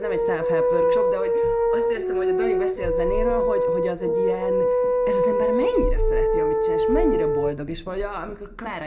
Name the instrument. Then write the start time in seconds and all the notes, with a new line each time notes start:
horn
0.00 A#4
0.38 B4
1.17 A#4
1.95 F#4
2.76 B4
3.99 A#4
4.37 B4
5.95 A4